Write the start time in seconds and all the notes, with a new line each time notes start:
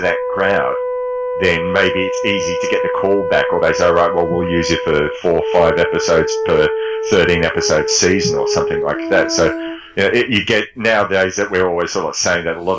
0.00 B4
5.29 A4
7.51 G#4
7.76 A4
8.01 G#4
8.90 E4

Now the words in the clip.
that crowd, then maybe it's easy to get the call back, or they say, right, well, we'll use you for four or five episodes per 13 episode season or something like that. So, you know, it, you get nowadays that we're always sort of saying that a lot